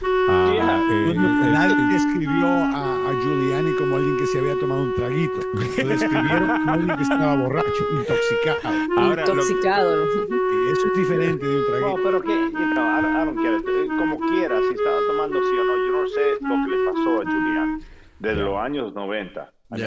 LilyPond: \new Staff \with { instrumentName = "clarinet" } { \time 4/4 \tempo 4 = 108 fis'4 e'4 d'2 | cis'4 fis'2.~ | fis'2~ fis'8 dis'4.~ | dis'8 cis'4 gis'4 ais'4 dis'8 |
f'8 fis'4 gis'4 fis'4.~ | fis'8 gis'4 fis'8 e'8 dis'4. | e'8 fis'8 dis'8 e'8 fis'8 gis'4 fis'8~ | fis'4 gis'8 cis'8 fis'8 e'8 dis'4 | }